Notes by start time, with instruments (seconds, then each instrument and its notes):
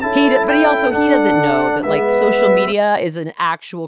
0.00 tuba C#4, trombone E4, horn A4, trumpet A5
0.48 trumpet G5
0.91 trombone D4, tuba D4, trumpet F#5
1.82 tuba G#3, trombone B3, horn B4, trumpet E5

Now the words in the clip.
He, d- but he also he doesn't know that like social media is an actual